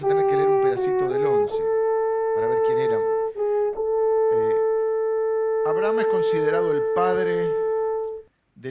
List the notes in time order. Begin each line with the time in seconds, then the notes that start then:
0.01 G4
0.76 F#4
1.09 G#4
1.50 A4
3.35 G#4
3.75 A4